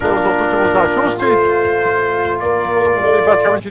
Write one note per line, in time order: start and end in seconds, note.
0.00 1.21 A#3
0.00 1.18 D4
0.00 2.39 F4
0.00 1.18 A#4
1.19 2.40 A3
1.19 3.60 F4
1.19 2.39 C5
2.39 3.00 A#3
2.39 3.00 A#4
2.39 3.59 D5
3.00 3.60 A3
3.00 3.60 D5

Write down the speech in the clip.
tem os últimos ajustes, todo mundo ali praticamente